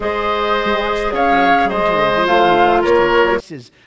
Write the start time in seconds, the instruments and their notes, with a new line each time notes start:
0.00 bassoon G#3, clarinet G#4, oboe C5, flute D#5
1.12 bassoon C#4, oboe C#5, flute F5
1.69 bassoon G#3, oboe C5, flute D#5
2.25 bassoon A3, clarinet F4, flute F5
2.81 bassoon A#3, oboe A#4, flute C#5